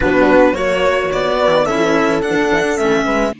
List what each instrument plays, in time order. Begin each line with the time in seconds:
0.00 cello B3, clarinet D4, horn F#4, violin B4
0.52 cello A#3, clarinet F#4, horn C#5, violin C#5
1.12 cello B3, violin D5
1.40 horn B4
1.65 cello C#4, clarinet E4, horn A4, violin E5
2.21 cello D4, clarinet D4, violin F#5
2.76 cello A3, clarinet C#4, violin E5
3.05 cello G#3, horn B4